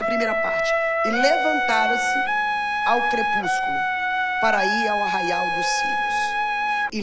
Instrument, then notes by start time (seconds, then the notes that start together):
trumpet
0.00 E5
1.12 F#5
2.26 G#5
3.42 F#5
4.58 G#5